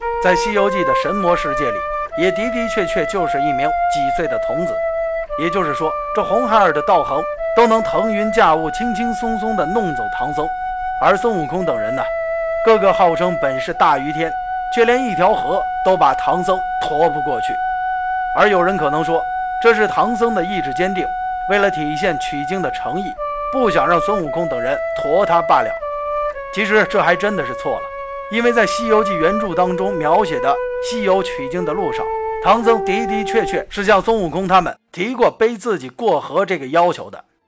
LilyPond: \new Staff \with { instrumentName = "flute" } { \time 4/4 \tempo 4 = 57 ais'8 c''8 d''4 e''4 f''4 | e''4 d''2 e''4 | fis''2. e''4~ | e''4 fis''2.~ |
fis''1~ | fis''2 d''4 e''4~ | e''8 d''8 cis''2 d''4 | b'2 a'4 g'4 | }